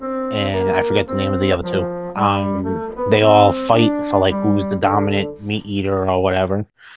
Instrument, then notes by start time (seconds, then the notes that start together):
bassoon
0.00 C4
0.51 A#3
1.06 C4
1.62 F3
2.14 G3
2.63 A3
2.95 B3
3.20 C4
3.72 D4
4.29 G3
4.80 D3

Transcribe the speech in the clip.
and I forget the name of the other two. Um, they all fight for like who's the dominant meat eater or whatever.